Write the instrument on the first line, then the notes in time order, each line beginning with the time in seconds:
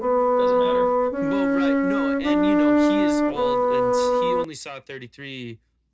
bassoon
0.00 B3
1.11 C#4
2.22 D4
3.35 B3